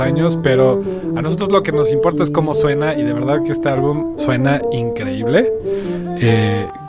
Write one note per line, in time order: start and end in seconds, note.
0.01 0.43 E3
0.43 0.84 G3
0.84 1.02 F#3
1.02 1.23 E3
1.26 1.43 F#3
1.43 1.64 G3
1.70 2.09 A3
2.09 2.51 D3
2.51 2.93 A3
2.93 3.31 D4
3.31 3.73 E4
3.75 3.94 F4
3.94 4.14 E4
4.17 4.37 D4
4.37 4.58 C4
4.59 5.01 A#3
5.01 5.20 C4
5.20 5.38 A#3
5.38 5.59 A3
5.62 5.83 G3
5.83 6.25 F3
6.26 6.66 A#3